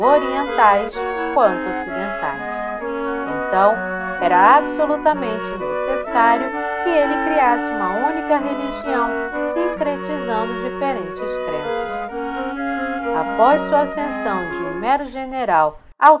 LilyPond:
<<
  \new Staff \with { instrumentName = "flute" } { \time 4/4 \tempo 4 = 129 dis''4 f''4 fis''4 gis''8 fis''8 | e''4 dis''4 cis''4 dis''4 | cis''4 b'2 cis''4 | d''4 e''4 fis''4 g''4 |
fis''2 e''2 | d''4 cis''2. | dis''4 f''4 fis''4 f''4~ | f''4 dis''2 cis''4 | }
  \new Staff \with { instrumentName = "oboe" } { \time 4/4 b'2 cis''4 gis'4~ | gis'2~ gis'8 fis'4.~ | fis'2. ais'4 | b'4 a'2.~ |
a'2 b'4 fis'4~ | fis'8 gis'8 ais'2. | b'2 ais'4 gis'4 | ais'2 gis'2 | }
  \new Staff \with { instrumentName = "clarinet" } { \time 4/4 fis'4 gis'4 fis'8 e'8 dis'4 | cis'4 b4 cis'4. b8~ | b8 ais8 d'2 fis'4~ | fis'4 e'4 d'4 e'4 |
d'2. cis'4 | d'8 e'8 fis'2.~ | fis'4 gis'4 cis'2~ | cis'2 c'4 f'4 | }
  \new Staff \with { instrumentName = "bassoon" } { \time 4/4 b4 ais8 gis8 ais4 c'4 | cis'4 gis4 ais4 b4 | fis4 b,2 fis4 | b4 cis'4 d'4 cis'4 |
d'2 gis4 ais4 | b4 fis2. | b4 ais8 gis8 ais8 c'8 cis'8 c'8 | ais8 gis8 fis4 gis4 cis4 | }
>>